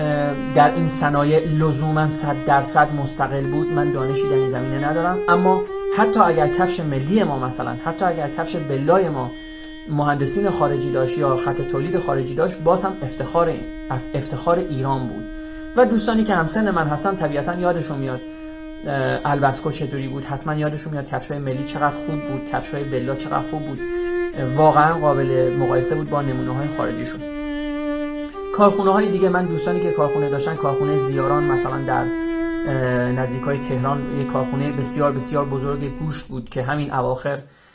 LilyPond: \new Staff \with { instrumentName = "viola" } { \time 4/4 \tempo 4 = 53 c'4 dis'2 f'8 g'8 | dis'8 gis'8 g'8 f'8 dis'2~ | dis'4 f'2 dis'4~ | dis'1~ |
dis'2. d'4 | dis'4 f'8 dis'8 f'4 dis'4 | d'4 g'4 gis'4 g'8 f'8 | e'4 b2. | }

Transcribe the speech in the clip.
در این صنایع لزوما صد درصد مستقل بود. من دانشی در این زمینه ندارم. اما حتی اگر کفش ملی ما مثلا حتی اگر کفش بلای ما مهندسین خارجی داشت یا خط تولید خارجی داشت باز هم افتخار افتخار ایران بود. و دوستانی که همسن من هستن طبیعتا یادشون میاد البسکو چطوری بود؟ حتما یادشون میاد کفش های ملی چقدر خوب بود کفش های بلا چقدر خوب بود. واقعا قابل مقایسه بود با نمونه های خارجیشون. کارخونه های دیگه من دوستانی که کارخونه داشتن کارخونه زیاران مثلا در نزدیک های تهران یک کارخونه بسیار بسیار بزرگ گوشت بود که همین اواخر